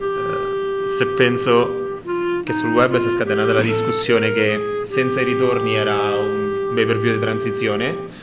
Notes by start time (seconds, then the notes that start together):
0.00 G4
2.04 F4
2.43 D#4
2.87 F4
3.23 G4
3.64 A4
4.05 A#4
4.46 G#4
4.89 G4